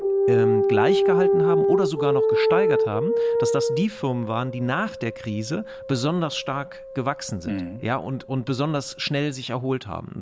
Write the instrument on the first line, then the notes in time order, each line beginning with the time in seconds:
horn
0.00 G4
1.94 A4
2.91 A#4
3.88 C5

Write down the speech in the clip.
ähm, gleich gehalten haben oder sogar noch gesteigert haben, dass das die Firmen waren, die nach der Krise besonders stark gewachsen sind, mhm. ja, und, und besonders schnell sich erholt haben.